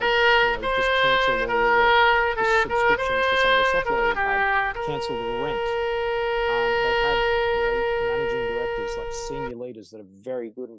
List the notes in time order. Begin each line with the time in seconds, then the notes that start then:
0.00 A#4
0.62 C5
1.48 A#4
2.36 A4
2.69 A#4
2.97 C5
3.85 A#4
4.14 G4
4.74 A#4